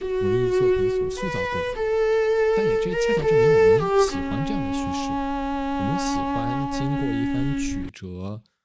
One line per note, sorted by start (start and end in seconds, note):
0.01 1.17 F#4
1.17 1.75 B4
1.75 2.92 A4
2.92 3.21 A#4
3.22 3.79 A4
3.79 4.08 G4
4.09 7.88 C#4